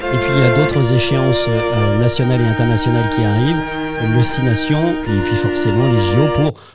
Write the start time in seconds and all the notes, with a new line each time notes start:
0.00 A3 F4 C5 F5
0.70 A#3 A#4 D5
2.16 D#4 G5
3.59 D#3
4.32 D#4
5.04 D4 F4 A#5
5.78 A#3 D5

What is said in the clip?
Et puis il y a d'autres échéances euh, nationales et internationales qui arrivent le Six Nations, puis, puis forcément les JO pour